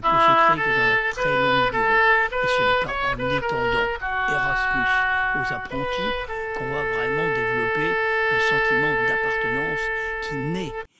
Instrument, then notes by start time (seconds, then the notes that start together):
oboe
0.03 E4
0.56 A4
1.17 B4
1.72 A4
2.31 B4
2.87 C#5
3.18 B4
3.41 A#4
4.00 F#4
5.70 B4
6.28 A4